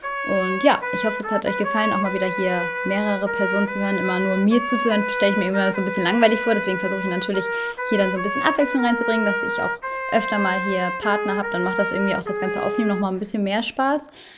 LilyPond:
\new Staff \with { instrumentName = "trumpet" } { \time 4/4 \tempo 4 = 147 cis''2 b'4 a'8 b'8 | cis''4 b'2. | ais'4 b'2 cis''4 | b'4. ais'8 b'2~ |
b'2 ais'4 b'4 | cis''4 b'8 ais'2~ ais'8 | c''2. gis'4 | ais'2 gis'2 | }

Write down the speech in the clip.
Und ja, ich hoffe, es hat euch gefallen, auch mal wieder hier mehrere Personen zu hören. Immer nur mir zuzuhören, stelle ich mir immer so ein bisschen langweilig vor. Deswegen versuche ich natürlich hier dann so ein bisschen Abwechslung reinzubringen, dass ich auch öfter mal hier Partner habe. Dann macht das irgendwie auch das ganze Aufnehmen nochmal ein bisschen mehr Spaß.